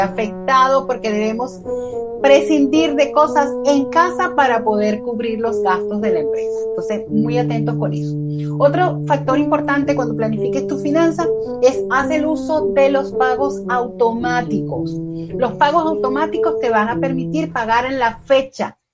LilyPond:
\new Staff \with { instrumentName = "tuba" } { \time 4/4 \tempo 4 = 110 fis2. b8 ais8 | gis4 ais4 b2~ | b2 gis4 a4~ | a4 d2.~ |
d4 d'4 d4 g4~ | g8 a8 b8 g8 c'4 g4 | a8 g8 fis4 e8 d8 e4 | fis4 gis4 a4 e4 | }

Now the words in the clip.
afectado porque debemos prescindir de cosas en casa para poder cubrir los gastos de la empresa. Entonces, muy atentos con eso. Otro factor importante cuando planifiques tus finanzas es haz el uso de los pagos automáticos. Los pagos automáticos te van a permitir pagar en la fecha